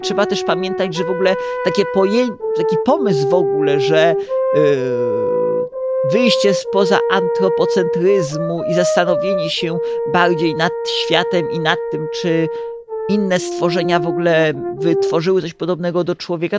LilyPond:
\new Staff \with { instrumentName = "horn" } { \time 4/4 \tempo 4 = 126 fis'2 b'2~ | b'4 a'4 g'2~ | g'4 c''4 b'2 | c''2 ais'2~ |
ais'4 c''8 d''8 dis''4 d''4 | ais'1~ | ais'2. a'4 | f'2 dis'8 f'8 g'4 | }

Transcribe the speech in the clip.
Trzeba też pamiętać, że w ogóle takie taki pomysł w ogóle, że yy, wyjście spoza antropocentryzmu i zastanowienie się bardziej nad światem i nad tym, czy inne stworzenia w ogóle wytworzyły coś podobnego do człowieka,